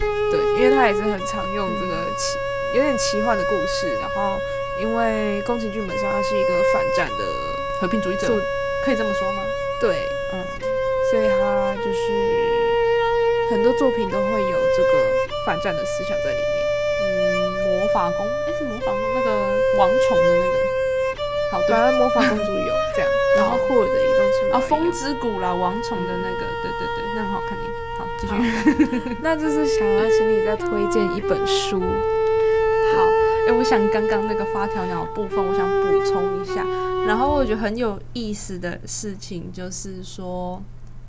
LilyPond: \new Staff \with { instrumentName = "violin" } { \time 4/4 \tempo 4 = 51 gis'4 cis''2.~ | cis''4 c''4 cis''2~ | cis''4 c''4 ais'2 | c''4 d''2. |
c''2 d''4 dis''8 cis''8 | c''4 ais'2.~ | ais'4 a'4 f'8 g'8 a'4~ | a'2 g'4 fis'4 | }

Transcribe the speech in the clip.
对，因为他也是很常用这个奇、嗯、有点奇幻的故事，然后。因为宫崎骏本身他是一个反战的和平主义者，可以这么说吗？对，嗯，所以他就是很多作品都会有这个反战的思想在里面。嗯，魔法公，哎，是魔法公那个王宠的那个，好，对，反正魔法公主有这样， 然后霍尔的移动城堡啊，风之谷啦，王宠的那个，对对对，那很好看呢。好，继续，那就是想要请你再推荐一本书。好，哎、我想刚刚那个发条鸟部分，我想补充一下。然后我觉得很有意思的事情就是说，